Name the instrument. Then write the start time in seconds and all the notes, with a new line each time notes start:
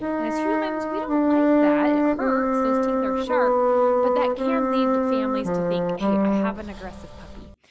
bassoon
0.00 D#4
1.08 D4
2.17 C4
3.26 B3
4.36 C4
5.44 F3
5.99 G3